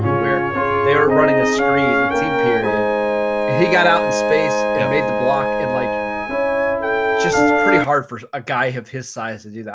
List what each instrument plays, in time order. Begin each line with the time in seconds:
0.00 tuba C#3, trombone C#4, horn F4, trumpet C#5
0.54 tuba C#4, trombone F4, horn G#4
1.05 tuba C4, trombone D#4, trumpet D#5
1.57 tuba C#4, trombone C#4, trumpet F5
2.09 tuba A#3, horn A#4, trumpet G5
2.62 tuba G#3, trombone D#4, horn C5, trumpet G#5
6.28 tuba C#4, trombone E4, horn C#5
6.80 horn A4, trumpet G5
7.31 trombone D4, tuba D4, trumpet F5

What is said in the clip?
you, where they were running a screen in team period, and he got out in space and yep. made the block. And like, just it's pretty hard for a guy of his size to do that.